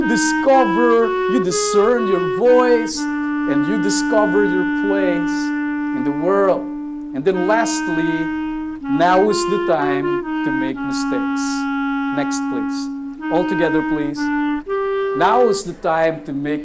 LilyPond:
\new Staff \with { instrumentName = "clarinet" } { \time 4/4 \tempo 4 = 123 dis'4 e'4 fis'4 gis'4 | fis'4 dis'4 d'2~ | d'1~ | d'2. dis'4~ |
dis'2 cis'8 dis'8 f'4 | fis'8 f'8 dis'4 cis'2~ | cis'2. dis'4~ | dis'4 d'4 g'2 | }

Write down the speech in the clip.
discover, you discern your voice, and you discover your place in the world. And then lastly, now is the time to make mistakes. Next, please. All together, please. Now is the time to make